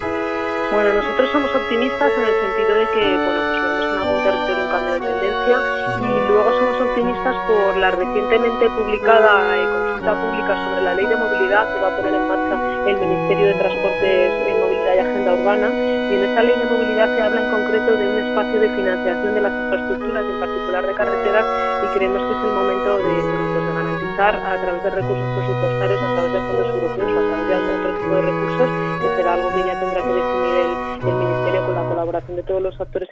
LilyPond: <<
  \new Staff \with { instrumentName = "oboe" } { \time 4/4 \tempo 4 = 60 e''2. fis''4 | g''4 fis''4 d''4 cis''4 | dis''4 f''4 fis''2~ | fis''4 gis''2 fis''4~ |
fis''1 | dis''4 e''4 dis''4 cis''4~ | cis''4 dis''2 b'4 | cis''2 dis''4 b'4 | }
  \new Staff \with { instrumentName = "violin" } { \time 4/4 b'4 cis''2 d''4~ | d''4 cis''4 b'4 ais'4 | b'2 ais'4 b'4~ | b'1~ |
b'1~ | b'4 cis''4 b'2 | ais'4 b'2 dis'4 | b'4 cis''4 b'4 fis'4 | }
  \new Staff \with { instrumentName = "trombone" } { \time 4/4 gis'2 a'2 | d'8 e'8 fis'2.~ | fis'4 gis'4 cis'4 dis'8 e'8 | fis'4. e'16 dis'16 e'4 dis'4~ |
dis'1 | gis'4 fis'2 gis'4 | fis'2. gis'4~ | gis'4 fis'2 dis'4 | }
  \new Staff \with { instrumentName = "tuba" } { \time 4/4 e'4 cis'4 a4 d'4 | b4 ais4 b4 fis4 | b4 gis4 fis4 b8 cis'8 | dis'8 b8 e8 fis8 gis8 a8 b4~ |
b1~ | b4 ais4 b4 e4 | fis4 b,4 b8 ais8 gis8 fis8 | e4 ais8 fis8 b4 b,4 | }
>>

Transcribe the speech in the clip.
Bueno, nosotros somos optimistas en el sentido de que, bueno, pues vemos en algún territorio un cambio de tendencia y luego somos optimistas por la recientemente publicada eh, consulta pública sobre la ley de movilidad que va a poner en marcha el Ministerio de Transportes, eh, Movilidad y Agenda Urbana. Y en esta ley de movilidad se habla en concreto de un espacio de financiación de las infraestructuras, y en particular de carreteras, y creemos que es el momento de, bueno, pues de garantizar a través de recursos presupuestarios, a través de fondos europeos o a través de otro tipo de recursos, que será algo que ya tendrá que definir el, Ministerio con la colaboración de todos los actores